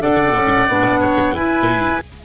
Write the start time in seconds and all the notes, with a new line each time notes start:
0.00 D4 A4 D5 F#5
0.35 C#4
0.68 B3 D4
1.00 C#5
1.34 E4 B4 G#5